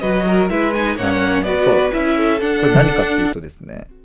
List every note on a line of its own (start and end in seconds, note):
0.00 0.50 F#3
0.00 0.49 F#4
0.00 0.25 B4
0.00 0.48 D#5
0.27 0.51 A#4
0.49 0.96 G#3
0.49 0.73 E4
0.49 0.96 B4
0.49 0.73 E5
0.73 0.98 D#4
0.73 0.96 G#5
0.96 1.42 A#3
0.96 1.44 C#4
0.96 1.44 C#5
0.96 1.43 F#5
1.42 1.90 B3
1.42 1.91 F#4
1.42 2.17 B4
1.42 1.90 D5
1.91 2.41 C#4
1.91 2.39 E4
1.91 2.40 E5
2.17 3.33 A4
2.39 3.33 D4
2.39 3.33 F#5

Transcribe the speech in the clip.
あのそう。これ何かっていうとですね。